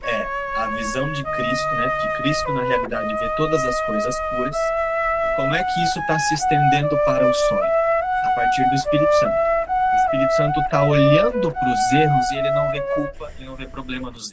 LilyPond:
\new Staff \with { instrumentName = "flute" } { \time 4/4 \tempo 4 = 146 cis''2. dis''4~ | dis''2 b'4 dis''4~ | dis''2. e''4~ | e''4. fis''4 gis''4 fis''8~ |
fis''8 d''2 e''4 fis''8~ | fis''4. d''4 e''4 fis''8~ | fis''8 e''4 fis''8 e''8 d''4 b'8 | fis''2 e''4 cis''4 | }